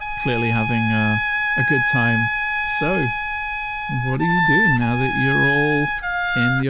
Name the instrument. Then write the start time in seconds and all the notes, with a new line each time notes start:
oboe
0.00 G#5
4.19 A5
4.81 G#5
6.02 F5